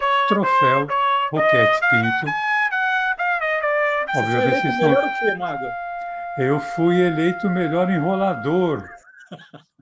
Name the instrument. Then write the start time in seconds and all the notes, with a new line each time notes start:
trumpet
0.00 C#5
0.42 C5
0.88 C#5
1.36 D#5
1.81 F5
2.02 F#5
2.25 G#5
2.70 F#5
3.18 F5
3.40 D#5
3.61 D5
4.07 G5
5.41 F5